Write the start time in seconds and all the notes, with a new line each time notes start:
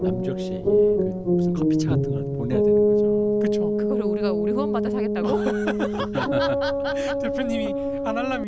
0.00 F#3
0.65 G#3
0.96 F#3
1.25 F3
1.56 D#3
1.88 C#3
2.50 G#3
6.25 C#4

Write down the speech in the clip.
남주혁 씨에게 그 무슨 커피차 같은 거라도 보내야 되는 거죠. 그렇죠. 그거를 우리가 우리 후원 받아 사겠다고? 대표님이 아날람